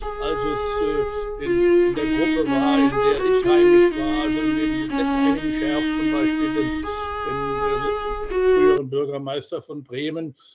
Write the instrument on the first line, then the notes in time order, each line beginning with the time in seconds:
viola
0.02 G#4
1.45 F4
1.96 D#4
2.45 C#4
2.91 G#4
3.18 F#4
3.43 F4
3.91 D#4
4.90 C#4
5.36 D#4
6.83 G#4
8.30 F#4